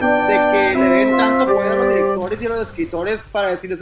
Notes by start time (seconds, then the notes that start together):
0.00 B3 D4 D5 G5
0.72 C4 E4 C5 E5
1.10 F4
1.46 G3 G4 D5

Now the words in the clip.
de que le den tanto poder a los directores y a los escritores para decirles,